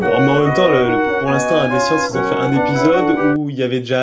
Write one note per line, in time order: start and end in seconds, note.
0.00 0.44 A#3
0.00 1.68 F#4
0.00 0.42 C#5
0.00 0.43 F#5
0.44 0.66 B3
0.44 0.85 B4
0.44 0.85 D#5
0.66 0.84 C#4
0.84 1.05 D#4
0.84 1.27 A#4
0.84 1.26 F#5
1.07 1.27 C#4
1.26 1.69 B3
1.26 1.69 D#5
1.26 2.10 G#5
1.69 2.11 C#4
1.69 2.11 F4
1.69 1.90 C#5
1.91 2.11 B4
2.11 2.54 F#3
2.11 2.53 C#4
2.11 2.53 A#4
2.11 3.36 F#5
2.54 2.75 B3
2.54 2.74 D4
2.54 2.97 B4
2.74 2.95 C#4
2.74 2.92 E4
2.92 3.36 D4
2.92 3.13 F#4
2.92 3.15 A4
3.15 3.36 G4
3.15 3.36 B4